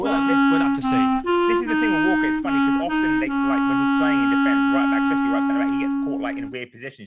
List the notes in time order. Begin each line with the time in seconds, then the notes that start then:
0.03 C#4
0.80 C4
1.23 F4
1.64 D#4
2.42 C#4
2.86 D#4
3.25 C#4